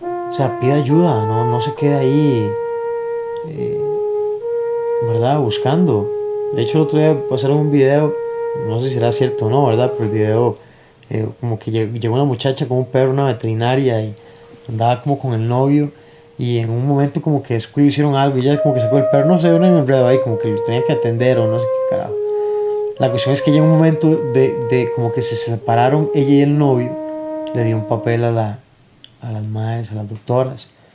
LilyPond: \new Staff \with { instrumentName = "horn" } { \time 4/4 \tempo 4 = 68 f'4 a'4 ais'2 | gis'4 ais'4 gis'2~ | gis'4 ais'4 gis'2 | ais'1~ |
ais'1~ | ais'4 dis''4 d''8 c''8 ais'4 | c''4 gis'4 cis''8 c''8 ais'4~ | ais'4 gis'4 dis'2 | }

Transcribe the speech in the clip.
O sea, pida ayuda, no, no se quede ahí, eh, ¿verdad? Buscando. De hecho, el otro día pasaron un video, no sé si será cierto o no, ¿verdad? Pero el video, eh, como que lle- llegó una muchacha con un perro una veterinaria y andaba como con el novio. Y en un momento como que descuido hicieron algo y ella como que sacó el perro, no sé, un enredo ahí, como que lo tenía que atender o no sé qué carajo. La cuestión es que llega un momento de, de como que se separaron ella y el novio, le dio un papel a, la, a las madres, a las doctoras.